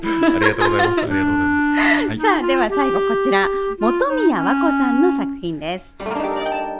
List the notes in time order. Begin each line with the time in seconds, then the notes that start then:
0.00 E4
0.55 F4
1.06 D4
2.16 D#4
2.40 F4
2.68 G4
3.77 F4
4.05 D#4
4.32 C#4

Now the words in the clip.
ありがとうございます。ありがとうございます。はい。さあでは最後こちら本宮和子さんの作品です